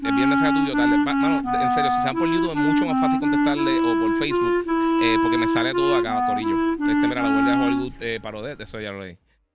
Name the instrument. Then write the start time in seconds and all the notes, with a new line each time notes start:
clarinet
0.00 C#4
0.71 D4
1.05 C#4
1.43 B3
2.12 E4
2.52 D4
2.85 C4
3.19 D4
3.55 E4
4.28 F4
4.64 E4
5.70 F4
6.05 B3
6.41 E4
6.77 D4
7.14 C#4